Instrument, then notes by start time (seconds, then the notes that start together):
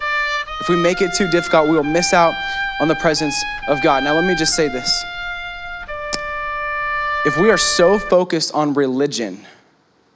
oboe
0.00 D5
0.46 D#5
0.91 F5
1.83 G5
3.16 G#5
3.61 G5
4.51 F5
5.87 D5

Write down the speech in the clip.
If we make it too difficult, we will miss out on the presence of God. Now, let me just say this. If we are so focused on religion